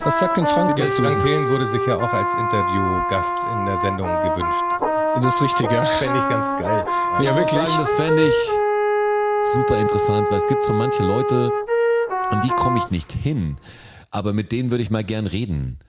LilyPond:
\new Staff \with { instrumentName = "trombone" } { \time 4/4 \tempo 4 = 149 e'4 d'4 g'2~ | g'4 f'2.~ | f'2 dis'4 f'4 | dis'4 f'4 dis'4 cis'4~ |
cis'8 dis'8 f'4 dis'4 f'8 gis'8 | ais'4 gis'2.~ | gis'1~ | gis'4 ais'4 fis'4 f'4 | }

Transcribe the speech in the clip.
Was sagt denn Frank Der dazu? Frank Thelen wurde sich ja auch als Interviewgast in der Sendung gewünscht. Das ist richtig, ja. Fände ich ganz geil. Ja, ich muss wirklich. sagen, das fände ich super interessant, weil es gibt so manche Leute, an die komme ich nicht hin, aber mit denen würde ich mal gern reden.